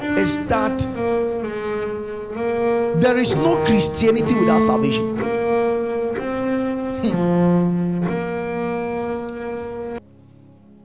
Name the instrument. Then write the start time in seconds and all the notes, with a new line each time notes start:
double bass
0.00 D4
0.47 C4
0.95 A#3
1.42 G#3
2.35 A#3
3.33 D#3
4.24 A3
5.21 A#3
6.17 C4
7.10 F3
8.08 A#3